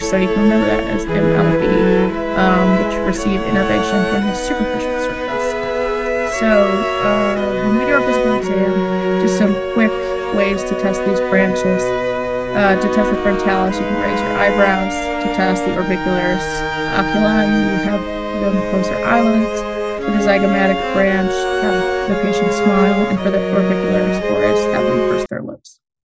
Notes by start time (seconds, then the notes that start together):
0.00 A3 E4 A4 C#5
1.07 E3 G#4 B4
1.59 F#3 A4
2.09 G#3 B4 E5
3.16 A3 C#5 F#5
4.21 B3 D#4 B4
5.27 G#4 E5
6.30 A#3 F#4 C#5
7.36 B3 B4 D#5
8.41 F#3 A#4 C#5
9.48 A#3 C#5
10.54 B3 D#5
11.05 B4
11.58 B2
12.62 B3 D#4 F#4
13.14 A#3
13.67 G#3 B4 F5
14.73 A#3 D4 A#4
15.76 D#3 D#4 G5
17.89 G#3 C5 D#5
18.93 G#4
19.98 C#4 C#5 F5
20.82 C4
21.05 A#3 F#4 F#5
22.09 G#3 G#4 F5
23.16 F#3 A#4 D#5
24.19 G#3 G#4 C5
24.74 F#4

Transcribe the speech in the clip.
So you can remember that as MLB, um, which receive innervation from the superficial surface. So uh, when we do our physical exam, just some quick ways to test these branches. Uh, to test the frontalis, you can raise your eyebrows. To test the orbicularis oculi, you have them close their eyelids. For the zygomatic branch, have the patient smile, and for the orbicularis oris, have them purse their lips.